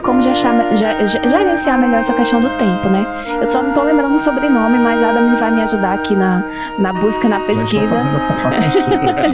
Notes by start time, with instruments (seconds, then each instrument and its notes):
0.00 bassoon D4, clarinet F4, oboe A#4, flute F5
0.82 clarinet D#4, bassoon D#4, flute G5
1.20 bassoon D4
1.62 bassoon C4, oboe C5
2.05 bassoon A#3
2.42 bassoon G#3, flute F5
3.24 bassoon A#3, clarinet D4, oboe A#4
4.06 bassoon D#3, clarinet D#4, flute G5
6.48 flute A#5
6.91 bassoon D#4, clarinet F#4, oboe D#5
7.72 bassoon C4, clarinet D#4, flute G#5
8.53 flute F#5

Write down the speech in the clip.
como gestar, gerenciar melhor essa questão do tempo, né? Eu só não estou lembrando o sobrenome, mas Adam vai me ajudar aqui na, na busca, na pesquisa. Já, a, a